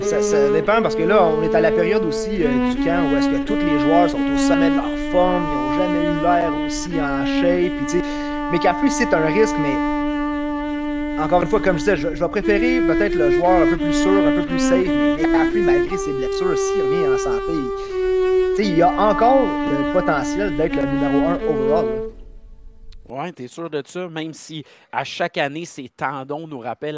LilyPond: \new Staff \with { instrumentName = "viola" } { \time 4/4 \tempo 4 = 87 gis4 a2~ a8 b8 | cis'4 d'4 cis'4 d'4~ | d'2 cis'4 d'4~ | d'1~ |
d'2 e'4 f'8 e'8 | d'4 c'8 d'8 e'8 f'8 g'4~ | g'2 fis'4 d'4~ | d'2 cis'4 a4 | }